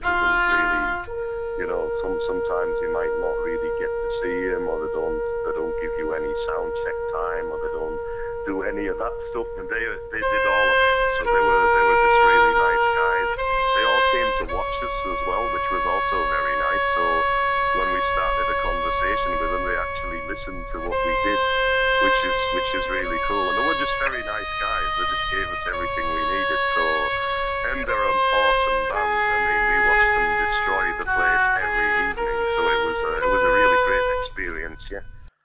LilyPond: \new Staff \with { instrumentName = "oboe" } { \time 4/4 \tempo 4 = 56 f'4 ais'2.~ | ais'1~ | ais'4. c''4 ais'4.~ | ais'8 c''4 cis''2~ cis''8~ |
cis''2.~ cis''8 c''8~ | c''4. cis''4 dis''4. | cis''2 c''4 gis'4~ | gis'4 fis'8 gis'8 ais'4 b'4 | }